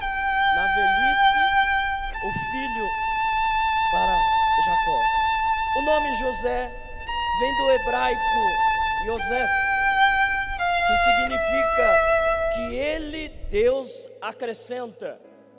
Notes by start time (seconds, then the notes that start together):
0.00 G5
2.13 A5
7.07 A#5
7.76 A5
9.18 G5
10.58 F5
11.30 E5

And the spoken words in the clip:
na velhice, o filho para Jacó. O nome José vem do hebraico Yosef, que significa que Ele, Deus, acrescenta,